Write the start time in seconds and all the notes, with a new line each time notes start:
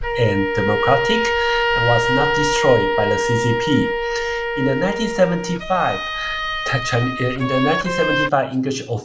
0.02 A#4
5.59 D#5
7.39 C#5
7.84 C5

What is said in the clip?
and democratic and was not destroyed by the CCP. In the 1975, uh, in the 1975 English